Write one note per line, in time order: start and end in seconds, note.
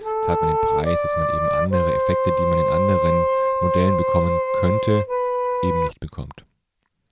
0.00 0.83 A4
0.83 1.67 D5
1.69 5.06 C5
5.06 5.91 B4